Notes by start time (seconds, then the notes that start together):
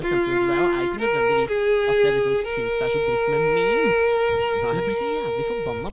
0.02 F4
0.98 A#4
1.48 G#4
2.44 A#4